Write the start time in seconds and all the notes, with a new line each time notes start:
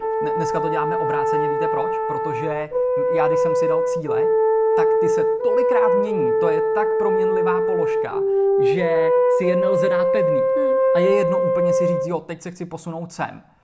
0.00 A4
2.71 B4
4.05 A4
5.39 B4
6.06 A4
8.11 G4
8.78 B4
9.42 C5